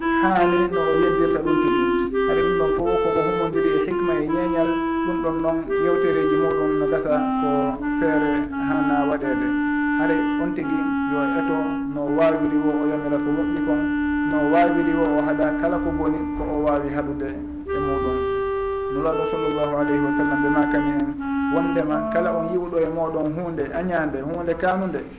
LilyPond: \new Staff \with { instrumentName = "clarinet" } { \time 4/4 \tempo 4 = 85 e'8 f'8 g'4 f'4 g'4 | a'4 g'8 f'8 e'2 | g'2 c'4 d'4 | cis'4 d'2 cis'4~ |
cis'4 d'2.~ | d'1~ | d'4 g'2 a'4 | d'2 cis'4 a4 | }